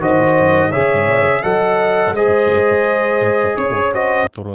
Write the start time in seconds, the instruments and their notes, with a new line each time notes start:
0.00 tuba D#3, trombone F#4, horn C5, trumpet D#5
0.70 tuba C#3, trombone G#4, horn C#5, trumpet E5
1.42 tuba F#3, trombone A4, horn D#5, trumpet F#5
2.11 tuba G#3, trombone G#4, horn C5, trumpet D#5
3.57 tuba C#4, trumpet C#5, horn C#5
3.93 trombone F#4, horn C5, trumpet D#5